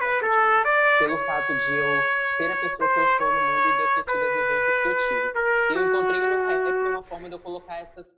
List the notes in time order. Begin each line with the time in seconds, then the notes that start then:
0.00 B4
0.22 A4
0.64 D5
1.08 C#5
2.80 C5
3.19 C#5
4.07 B4
5.34 A#4
5.75 F#4